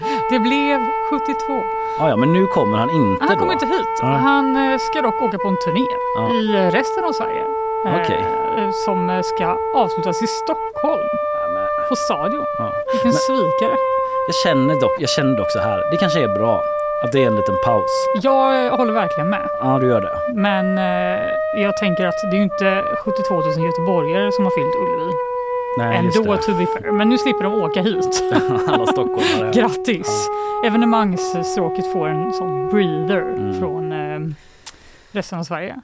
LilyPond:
\new Staff \with { instrumentName = "saxophone" } { \time 4/4 \tempo 4 = 56 a'2 b'4 a'4~ | a'4 b'4 a'2~ | a'2 d''2 | c''2 d''2 |
c''4 d''2 dis''4~ | dis''4 d''8 c''8 b'2~ | b'8 a'8 gis'4 fis'2 | gis'4 fis'2. | }